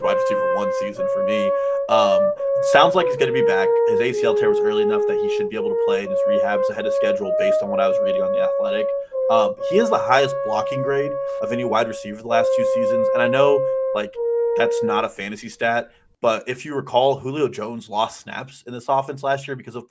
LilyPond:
\new Staff \with { instrumentName = "horn" } { \time 4/4 \tempo 4 = 127 c''2 cis''2 | d''4 cis''4~ cis''16 b'8 ais'4~ ais'16~ | ais'8. gis'2. ais'16~ | ais'8. cis''4 c''8 cis''4 dis''8.~ |
dis''16 cis''2. c''8.~ | c''16 cis''2.~ cis''8.~ | cis''2 c''2~ | c''2 ais'2 | }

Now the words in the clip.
wide receiver one season for me. Um, sounds like he's going to be back. His ACL tear was early enough that he should be able to play, and his rehab's ahead of schedule based on what I was reading on the Athletic. Um, he has the highest blocking grade of any wide receiver the last two seasons, and I know like that's not a fantasy stat, but if you recall, Julio Jones lost snaps in this offense last year because of